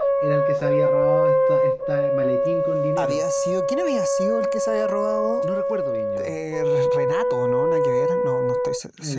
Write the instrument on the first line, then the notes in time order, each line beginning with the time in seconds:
horn
0.00 C#5
0.60 C5
1.79 C#5
6.50 B4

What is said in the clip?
era el que se había robado esta, esta maletín con dinero. Había sido, ¿quién había sido el que se había robado? No recuerdo bien yo. Eh, Renato, ¿no? Nada que ver, no, no estoy El sí.